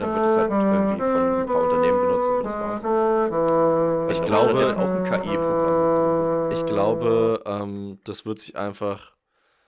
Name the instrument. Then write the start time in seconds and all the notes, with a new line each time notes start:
bassoon
0.00 A3
0.49 G3
0.98 C4
1.46 B3
2.43 G#3
2.82 A3
3.29 E3
4.28 A3
4.52 G#3
4.75 F#3
5.24 E3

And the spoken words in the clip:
Dann wird es halt irgendwie von ein paar Unternehmen benutzt, aber das war's. Weil Ich Notion glaube- hat jetzt auch ein KI-Programm mit drin. So. Ich glaube, ähm, das wird sich einfach,